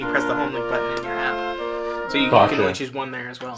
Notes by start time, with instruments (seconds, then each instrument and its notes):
0.00 bassoon A#2, clarinet D4, oboe F4, flute A#4
0.51 bassoon A#3, clarinet F4, oboe A#4, flute D5
1.02 bassoon A3, oboe C5, flute F5
1.57 bassoon A#3, flute D5
1.85 oboe A#4
2.06 bassoon C4, clarinet D#4, flute D#5
2.35 oboe A4